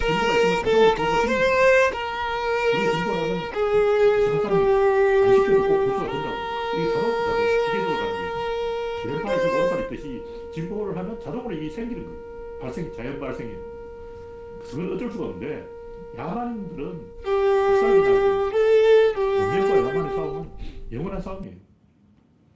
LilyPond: \new Staff \with { instrumentName = "violin" } { \time 4/4 \tempo 4 = 94 ais'4 a'8 ais'8 c''4 ais'4~ | ais'4. gis'4. g'4~ | g'4. ais'2~ ais'8~ | ais'2~ ais'8 c''4 ais'8~ |
ais'1~ | ais'1~ | ais'2. g'4~ | g'4 a'4 g'2 | }